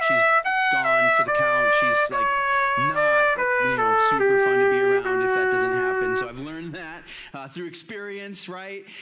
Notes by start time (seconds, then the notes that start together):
0.00 E5
0.44 F#5
0.84 E5
1.26 D5
2.11 C#5
2.94 D5
3.37 B4
3.77 A4
4.19 G4
5.04 F#4